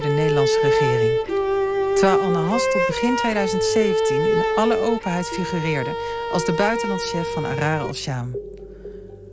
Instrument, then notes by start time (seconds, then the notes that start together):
violin
0.00 A4
1.28 G4
2.50 C5
2.90 A#4
3.34 A4
5.02 A#4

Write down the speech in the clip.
de Nederlandse regering. Terwijl al-Nahas tot begin 2017 in alle openheid figureerde als de buitenlandschef van Arar al-Sham.